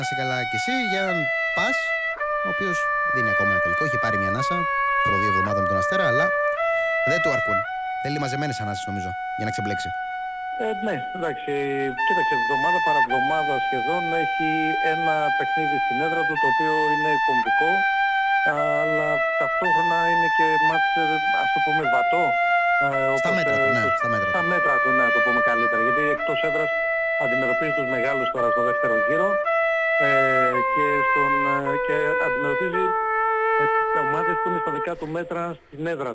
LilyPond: \new Staff \with { instrumentName = "trumpet" } { \time 4/4 \tempo 4 = 55 fis''4 e''4 d''2 | cis''4 d''4 e''4 fis''4~ | fis''2. a''4 | g''2. a''4 |
g''4 e''4 a''4 g''4 | f''4 e''4 d''2 | e''2 d''4 e''4 | c''4 b'4 a'2 | }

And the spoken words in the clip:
είσαι καλά κι εσύ για έναν ΠΑΣ, ο οποίος δίνει ακόμα ένα τελικό. Είχε πάρει μια ανάσα προ δύο εβδομάδων με τον Αστέρα, αλλά δεν του αρκούν. Θέλει μαζεμένες ανάσεις νομίζω για να ξεμπλέξει. Ε, ναι, εντάξει. Κοίταξε, εβδομάδα παραβδομάδα σχεδόν έχει ένα παιχνίδι στην έδρα του το οποίο είναι κομβικό αλλά ταυτόχρονα είναι και μάτς, ε, ας το πούμε, βατό. Ε, στα μέτρα του, ναι. Στα μέτρα, στα μέτρα του, ναι, το πούμε καλύτερα. Γιατί εκτός έδρας αντιμετωπίζει τους μεγάλους τώρα στο δεύτερο γύρο ε, και, στον, ε, και αντιμετωπίζει ομάδες που είναι στα δικά του μέτρα στην έδρα